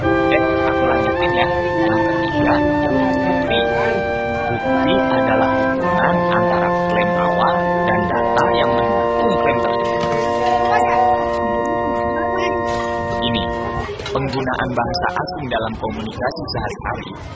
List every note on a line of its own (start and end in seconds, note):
0.00 1.15 E4
0.00 1.16 G4
0.00 2.31 C5
0.00 1.15 G5
1.15 1.72 F4
1.15 4.62 F4
1.15 3.46 A5
1.74 2.31 E4
2.32 2.88 D4
2.32 4.61 D5
2.88 3.46 C4
3.46 4.64 A#3
3.46 5.77 G5
4.61 5.78 C4
4.61 5.77 E4
4.61 8.07 C5
5.78 8.08 F3
5.78 13.85 F4
5.78 8.11 A5
8.10 13.85 A#3
8.10 13.85 D5
8.10 13.85 A#5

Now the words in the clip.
Eh, aku lanjutin ya. Yang ketiga, yaitu bukti. Bukti adalah hubungan antara klaim awal dan data yang mendukung klaim tersebut. Begini, penggunaan bahasa asing dalam komunikasi sehari-hari